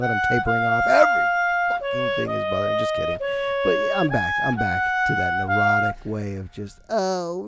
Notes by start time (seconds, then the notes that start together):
0.00 F#5
0.45 F5
1.80 C#5
2.26 D#5
3.19 C#5
4.09 G#5
4.56 F#5
5.47 F5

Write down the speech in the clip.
that I'm tapering off, every fucking thing is bothering. Just kidding. But I'm back. I'm back to that neurotic way of just, oh